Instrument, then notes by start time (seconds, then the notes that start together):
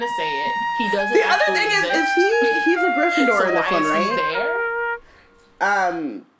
trumpet
0.00 A#5
0.97 G#5
1.88 G5
2.31 G#5
2.76 F5
3.46 D#5
3.65 C#5
4.10 C5
4.33 A#4